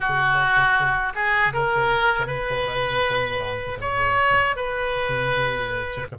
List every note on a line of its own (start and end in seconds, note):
0.00 1.13 F#4
1.14 1.52 G#4
1.53 2.26 A#4
2.26 3.78 B4
3.80 4.56 C#5
4.56 6.08 B4